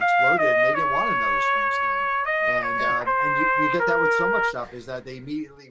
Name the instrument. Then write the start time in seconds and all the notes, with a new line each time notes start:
trumpet
0.00 F5
0.38 D#5
0.74 C#5
2.25 D#5
2.62 C#5
3.06 C5
3.79 A#4